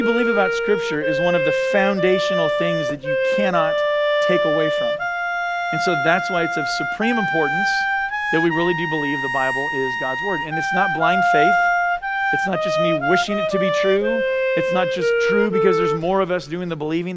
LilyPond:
\new Staff \with { instrumentName = "clarinet" } { \time 4/4 \tempo 4 = 120 ais'2 c''2 | d''2 c''4 d''4~ | d''2 f''2~ | f''2 g''2~ |
g''16 gis''8. ais''2.~ | ais''4 g''4 f''2 | g''4 dis''4 f''8 dis''8 d''4 | c''2 ais'4 a'4 | }